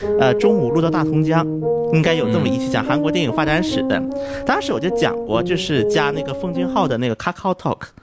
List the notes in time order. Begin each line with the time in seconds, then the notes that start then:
0.01 G#3
0.41 A#3
0.84 D#3
1.61 A#3
2.04 B3
2.43 C4
2.86 D4
3.29 D#4
3.70 C4
4.08 C#4
4.88 A#3
5.32 F3
5.49 F#3
5.75 G#3
6.13 C#4
6.53 C4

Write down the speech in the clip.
呃中午录到大同江，应该有这么一期讲韩国电影发展史的。当时我就讲过，就是加那个奉俊昊的那个 Kakao Talk，